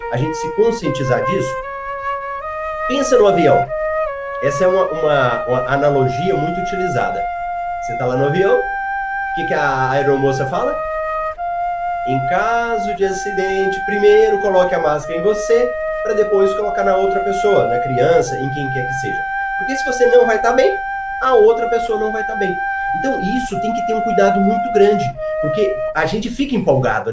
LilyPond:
\new Staff \with { instrumentName = "flute" } { \time 4/4 \tempo 4 = 74 ais'4 c''4 cis''4 dis''4 | f''8 dis''8 cis''4 dis''4 f''4~ | f''2 g''2~ | g''4 dis''4 f''2 |
g''2~ g''8 dis''4.~ | dis''8 f''2 g''4.~ | g''2~ g''8 f''8 g''4~ | g''4 f''2 dis''4 | }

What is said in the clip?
a gente se conscientizar disso. Pensa no avião. Essa é uma, uma, uma analogia muito utilizada. Você está lá no avião, o que, que a aeromoça fala? Em caso de acidente, primeiro coloque a máscara em você, para depois colocar na outra pessoa, na criança, em quem quer que seja. Porque se você não vai estar tá bem, a outra pessoa não vai estar tá bem. Então, isso tem que ter um cuidado muito grande, porque a gente fica empolgado,